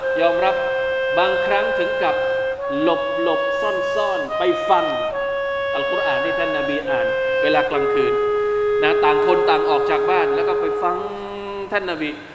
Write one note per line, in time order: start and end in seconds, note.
0.00 2.57 C5
2.57 4.27 C#5
4.27 5.12 D#5
5.12 6.83 C#5
6.84 7.69 C5
7.71 11.14 G#4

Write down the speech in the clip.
ยอมรับบางครั้งถึงกับหลบหลบซ่อนซ่อนไปฟังอัลกุรอานที่ท่านนาบีอ่านเวลากลางคืนนะต่างคนต่างออกจากบ้านแล้วก็ไปฟังท่านนาบี